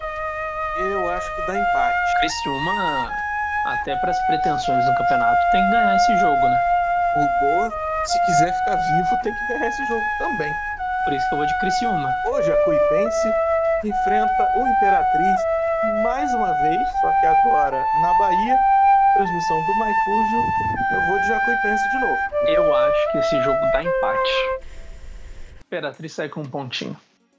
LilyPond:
\new Staff \with { instrumentName = "flute" } { \time 4/4 \tempo 4 = 78 dis''2 f''4 ais''4 | gis''4 fis''4 f''2~ | f''2 dis''8 f''8 fis''4 | gis''2 fis''2 |
d''4 e''4 fis''4 g''8 fis''8 | e''4 fis''4 g''4 a''4 | g''4 a''2 g''4~ | g''4 d''4 e''4 c''4 | }